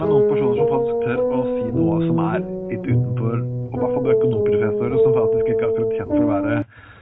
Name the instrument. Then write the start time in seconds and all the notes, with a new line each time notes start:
tuba
0.01 G#3
0.57 A#3
1.14 B3
1.74 E3
2.31 F#3
2.89 B2
3.76 B3
4.03 A3
4.32 G#3
4.90 A3
6.09 D4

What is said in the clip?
med noen personer som faktisk tør å si noe som er litt utenfor, og i hvert fall økonomprofessorer som faktisk ikke er akkurat kjent for å være